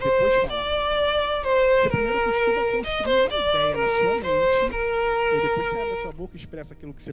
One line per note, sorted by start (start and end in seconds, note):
0.00 0.47 C5
0.49 1.43 D5
1.43 1.89 C5
1.89 2.83 A#4
2.84 3.05 D#5
3.05 3.29 C5
3.30 3.74 D5
3.74 4.20 A#4
4.23 4.70 C5
4.71 6.12 A#4